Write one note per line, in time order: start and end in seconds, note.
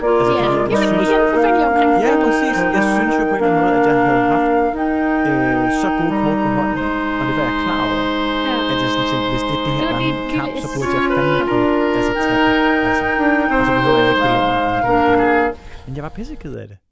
0.00 0.34 A#3
0.00 0.70 F4
0.00 6.75 A#4
0.00 0.69 D5
0.38 0.69 G#3
0.69 1.03 G3
0.69 1.70 D#4
0.69 1.36 D#5
1.05 1.33 D#3
1.33 2.00 A#3
1.33 2.04 F5
1.70 2.00 D4
2.00 2.52 D#3
2.00 3.35 D#4
2.00 3.40 G5
2.55 2.72 F3
2.72 3.04 G3
3.04 3.38 D#3
3.38 4.72 A#3
3.38 4.73 D4
3.38 4.75 F5
4.72 6.07 D#4
4.72 10.80 D#4
4.72 6.10 G5
6.08 6.76 G3
6.08 6.75 A#5
6.75 10.80 G#3
6.75 10.79 C5
6.75 12.14 G#5
10.80 11.47 C#4
10.80 12.14 F4
10.80 11.09 C#5
11.09 11.43 B4
11.46 12.15 D4
11.46 13.48 A#4
12.14 14.83 D#4
12.14 13.17 D#4
12.14 14.16 G5
13.17 13.48 D4
13.48 13.82 C4
13.48 14.83 C5
13.84 14.15 A#3
14.15 14.82 G#3
14.15 15.54 F5
14.83 15.53 A#3
14.83 15.51 D4
14.83 15.16 A#4
15.18 15.52 G#4